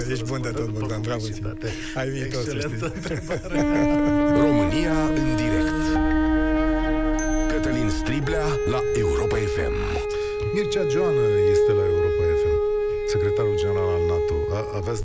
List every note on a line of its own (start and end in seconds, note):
0.00 3.53 D#4
3.53 4.68 D4
4.68 8.21 D#4
8.22 14.98 G#4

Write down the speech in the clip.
să Ești bun de tot, Bogdan, bravo Ai viitor, Excelentă România în direct. Cătălin Striblea la Europa FM. Mircea Joană este la Europa FM secretarul general al NATO. A, aveți